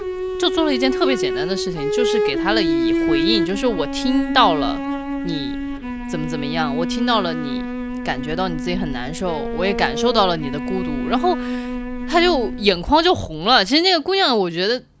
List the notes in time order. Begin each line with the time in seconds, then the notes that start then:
0.00 F#4
1.76 G#4
2.33 E4
3.49 C#4
5.81 B3
9.25 A#3
10.40 B3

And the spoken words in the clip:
就做了一件特别简单的事情，就是给他了以回应，就是我听到了你怎么怎么样，我听到了你感觉到你自己很难受，我也感受到了你的孤独，然后他就眼眶就红了。其实那个姑娘，我觉得